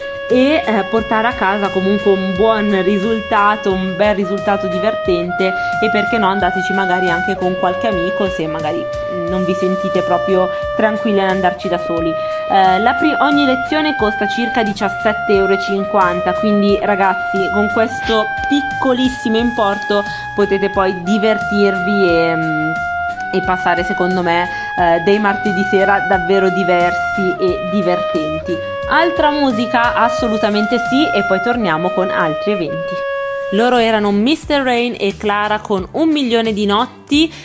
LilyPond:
\new Staff \with { instrumentName = "clarinet" } { \time 4/4 \tempo 4 = 57 cis''1 | dis''4 f''4 fis''4 cis''4 | d''2. dis''4 | f''4 g''4 f''4 dis''4 |
f''4 g''4 gis''2 | f''2 fis''4 gis''4 | fis''4 f''4 dis''4 cis''4 | dis''4 f''4 dis''4 cis''4 | }